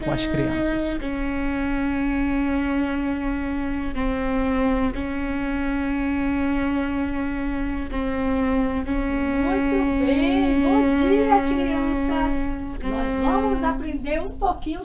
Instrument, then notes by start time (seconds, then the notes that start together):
viola
0.00 D#4
1.01 C#4
3.94 C4
4.94 C#4
7.90 C4
8.85 C#4
12.81 C4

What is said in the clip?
com as crianças. Muito bem, bom dia, crianças. Nós vamos aprender um pouquinho